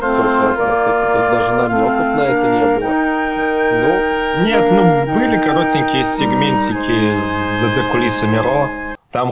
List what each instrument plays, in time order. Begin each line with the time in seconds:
0.00 bassoon A3, clarinet C4, oboe F4, flute C5
0.54 bassoon A#3, clarinet A#3, flute D5
1.67 bassoon A3, clarinet C4, flute F5
2.24 bassoon A#3, clarinet D4, oboe A#4
2.80 clarinet D#4, bassoon D#4, flute G5
3.36 bassoon D#3
4.46 bassoon A#3, clarinet D4, flute F5
5.05 clarinet D#4, bassoon D#4, flute G5
6.16 bassoon G3, flute A#5
6.71 bassoon G#3, oboe C5, flute G#5